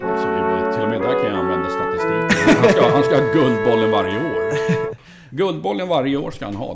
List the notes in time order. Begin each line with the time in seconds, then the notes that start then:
0.00 F#3 A3 C#4 F#4
0.99 B3 G#4
1.31 C#4 F#4 A4
1.64 A4
1.95 E3 E4 B4
2.31 G#4
2.62 A3 A4 C#5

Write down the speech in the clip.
Det är så det är bara, till och med där kan jag använda statistiken. Han ska, han ska ha Guldbollen varje år. Guldbollen varje år ska han ha.